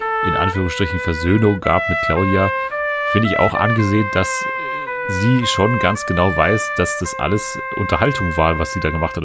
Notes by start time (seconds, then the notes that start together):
0.00 A4
0.53 B4
1.63 E5
2.15 C5
2.70 D5
3.24 E5
3.53 D5
3.78 C5
4.86 B4
5.41 C5
5.94 D5
7.04 C5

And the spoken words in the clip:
in Anführungsstrichen Versöhnung gab mit Claudia, finde ich auch angesehen, dass äh, sie schon ganz genau weiß, dass das alles Unterhaltung war, was sie da gemacht hat